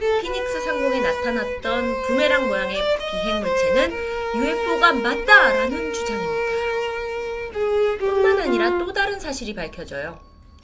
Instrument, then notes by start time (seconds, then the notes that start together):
violin
0.00 A4
0.23 B4
1.63 C5
2.74 D5
2.99 D#5
3.43 C5
3.89 A#4
5.25 C5
5.69 A#4
7.54 G#4
8.00 G4
8.45 F4